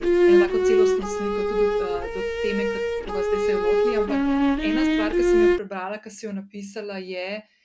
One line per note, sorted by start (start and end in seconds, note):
0.03 0.48 F4
0.48 0.99 F#4
1.02 2.02 G#4
2.02 3.04 A#4
3.08 4.07 G#4
4.07 4.57 C#4
4.57 5.08 D#4
5.11 5.58 F4